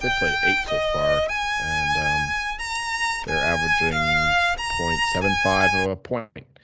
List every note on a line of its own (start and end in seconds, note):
0.00 0.65 G5
0.67 1.28 D#5
1.28 2.58 G#5
2.58 3.23 A#5
3.27 3.91 G#5
3.91 4.56 F5
4.57 5.21 A#5
5.21 5.86 G#5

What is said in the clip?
They played eight so far, and um, they're averaging 0.75 of a point.